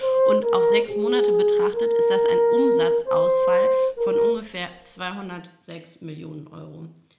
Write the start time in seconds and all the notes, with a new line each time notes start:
0.00 C5
0.42 A#4
0.88 G#4
1.73 A#4
3.05 C5
3.96 A#4